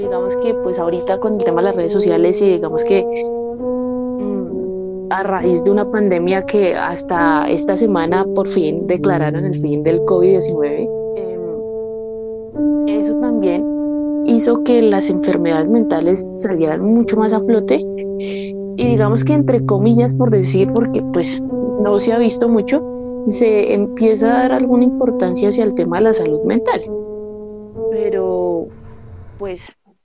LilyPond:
\new Staff \with { instrumentName = "tuba" } { \time 4/4 \tempo 4 = 67 b4. ais8 gis4 ais4 | b4 fis4 b4 cis'4 | d'4 g4 d4 a4~ | a2 d'2~ |
d'2 fis4 g4~ | g4 c2 c'4 | b2. c'4 | b4 a4 gis4 a4 | }